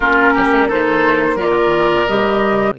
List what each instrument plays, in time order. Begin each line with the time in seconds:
0.00 bassoon A#3, clarinet C#4, oboe F4, flute A#4
0.33 oboe G4
0.68 clarinet D#4, oboe A4, flute C5
1.36 clarinet F4, oboe A#4, flute D5
2.07 bassoon G3, clarinet G4, flute D#5